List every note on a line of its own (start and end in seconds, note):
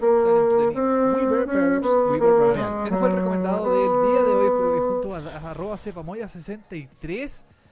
0.00 0.72 A#3
0.73 1.45 C4
1.45 1.81 C#4
1.81 2.17 B3
2.19 2.54 A#3
2.54 2.89 G#3
2.89 3.61 F#3
3.62 5.06 B3